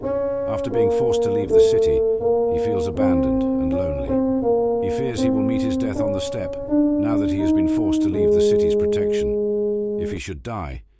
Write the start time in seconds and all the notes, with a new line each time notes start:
0.02 C#4
0.72 A#3
1.49 A3
2.20 A#3
2.96 C4
3.70 C#4
4.07 C4
4.42 A#3
5.17 C4
5.95 C#4
6.68 D4
7.38 D#4
8.12 G#3